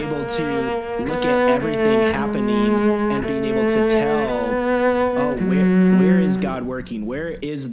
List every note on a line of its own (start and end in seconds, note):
0.00 1.07 A#3
1.08 1.60 B3
1.60 2.14 A3
2.15 3.22 G#3
3.23 4.28 A3
4.28 5.35 B3
5.39 6.46 F#3